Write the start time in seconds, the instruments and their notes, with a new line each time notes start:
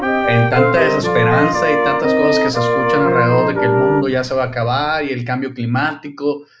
0.00 tuba C4, trombone G4, horn D#5, trumpet G5
0.24 tuba A#3, horn D5
0.52 tuba A3, trombone C4, horn C5, trumpet F5
0.76 tuba G3, horn A#4, trumpet D#5
1.01 tuba F3, trombone F4, horn A4, trumpet D5
1.30 trumpet D#5
1.52 tuba A#3, horn A#4, trumpet D5
2.01 tuba C4, trombone D#4, trumpet D#5
2.28 horn A4
2.53 tuba A#3, trombone F4, horn A#4, trumpet D5
3.03 tuba F3, trumpet C5
3.28 trombone D#4, horn A4
3.53 tuba G3, trombone D4, horn G4, trumpet A#4